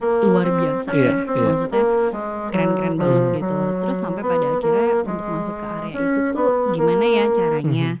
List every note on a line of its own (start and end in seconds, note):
0.00 0.42 A#3
0.42 0.85 C4
0.86 1.26 C#4
1.26 1.68 C4
1.71 2.12 A#3
2.12 2.52 G#3
2.52 2.94 F#3
2.98 3.40 F3
3.40 4.21 F#3
4.21 4.61 B3
4.61 5.04 A#3
5.06 5.90 G#3
5.92 6.35 C#4
6.35 6.77 B3
6.77 7.61 A#3